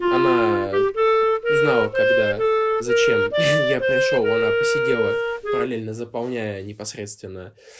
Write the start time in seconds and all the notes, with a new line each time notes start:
0.00 F4
0.70 G4
0.94 A4
1.42 A#4
1.92 C5
2.36 A4
2.86 A#4
3.31 D5
3.79 C5
4.22 A#4
5.43 G#4